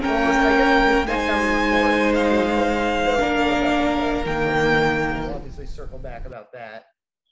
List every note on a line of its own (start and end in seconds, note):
0.00 1.07 A#3
0.00 1.05 C#4
0.00 1.06 A#4
0.00 1.06 G5
1.06 3.18 G#3
1.06 3.17 D#4
1.06 3.18 C5
1.06 2.12 G#5
2.14 4.24 F5
3.18 4.25 A#3
3.18 4.24 D4
3.18 5.29 A#4
4.25 5.30 D#3
4.25 5.33 A#3
4.25 5.31 G5